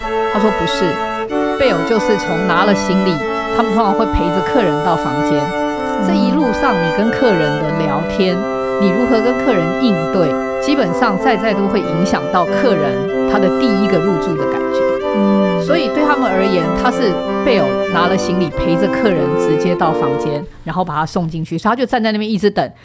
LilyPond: <<
  \new Staff \with { instrumentName = "violin" } { \time 4/4 \tempo 4 = 94 e''2 fis''2 | e''2 fis''2~ | fis''2 g''4 fis''4 | e''1~ |
e''2~ e''8 d''4.~ | d''8 e''2 c''4 d''8~ | d''8 e''2 d''4.~ | d''4 c''4 a'4 ais'4 | }
  \new Staff \with { instrumentName = "clarinet" } { \time 4/4 cis''2 a'4 b'4~ | b'4 a'2.~ | a'2 b'4 c''4 | b'4 g'2.~ |
g'4. a'2 g'8~ | g'1~ | g'4. a'4. g'4~ | g'8 f'8 e'4 f'2 | }
  \new Staff \with { instrumentName = "saxophone" } { \time 4/4 a'2 fis'8 e'8 d'4~ | d'4 cis'4 d'2~ | d'1~ | d'4 c'2.~ |
c'2.~ c'8 b8~ | b8 c'4. d'8 e'4 d'8~ | d'8 c'2.~ c'8 | b4 c'2 ais4 | }
  \new Staff \with { instrumentName = "bassoon" } { \time 4/4 a8 b8 cis'8 a8 d'8 cis'8 b8 a8 | g4 a4 d2 | d'4 c'4 b4 a4 | g4 c2. |
c'4 b8 a8 g8 f4 g8~ | g8 c2 c'4 b8~ | b8 c'8 b8 a8 g8 f8 g4 | g,4 c4 f4 d4 | }
>>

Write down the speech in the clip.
他说不是，贝尔就是从拿了行李，他们通常会陪着客人到房间。这一路上，你跟客人的聊天，你如何跟客人应对，基本上在在都会影响到客人他的第一个入住的感觉。嗯，所以对他们而言，他是 bell 拿了行李陪着客人直接到房间，然后把他送进去，所以他就站在那边一直等，